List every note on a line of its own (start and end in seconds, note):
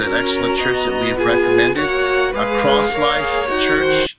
0.00 0.58 C#4
0.00 1.16 F#4
0.00 0.58 A#4
0.00 1.17 A#5
0.58 1.75 B3
0.58 1.16 D#5
1.16 1.74 F4
1.16 1.75 G#4
1.16 1.75 G#5
1.75 2.33 A#3
1.75 2.34 F#4
1.75 2.31 C#5
1.75 2.33 F#5
2.31 2.90 G#3
2.31 2.92 G#4
2.31 2.89 B4
2.31 3.48 F5
2.90 3.48 A#3
2.90 3.18 A#4
2.90 3.78 C#5
3.18 3.47 G#4
3.48 3.78 D#4
3.48 4.06 F#4
3.48 4.06 F#5
3.78 4.07 D#3
3.78 4.07 C5